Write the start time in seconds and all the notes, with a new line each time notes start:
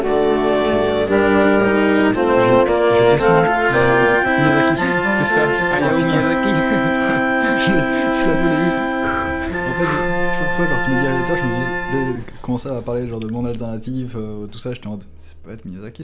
0.00 D3 A3 F#4 D5
1.06 G3 D4 G4 A#4
1.63 D#4
2.12 A3 C4 F4 C5
2.66 A#3 D5
3.17 A3 C4 A4 F5
3.46 F4
3.71 A#3 D5 G5
4.22 C4 E4 C5
4.75 F3 F4 A5
5.03 G3
5.27 A3
5.58 F3
5.79 C4 E4 G5
9.49 F3 F4 A5